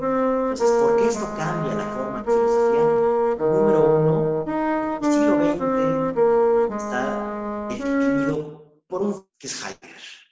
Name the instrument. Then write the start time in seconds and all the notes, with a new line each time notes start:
bassoon
0.00 C4
0.59 A#3
1.13 G#3
2.25 A#3
3.37 D#3
4.45 D#4
5.00 D4
5.59 C4
6.15 A#3
6.68 G#3
7.77 C#4